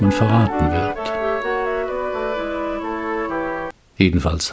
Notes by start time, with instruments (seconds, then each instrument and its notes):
0.00 bassoon B3, clarinet D4, oboe B4, flute G#5
0.23 bassoon C#4, clarinet E4
0.45 bassoon D4, clarinet F#4, oboe A4, flute F#5
0.69 clarinet G#4, oboe B4
0.94 bassoon A3, clarinet A4, oboe C#5, flute E5
1.19 clarinet G4
1.41 bassoon A#3, clarinet F#4, flute F#5
1.65 flute E5
1.85 bassoon B3, oboe B4, flute D5
2.13 bassoon A3
2.34 bassoon G#3, clarinet E4
2.78 bassoon A3, oboe A4, flute C#5
3.28 bassoon E3, oboe G4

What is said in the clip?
man verraten wird. Jedenfalls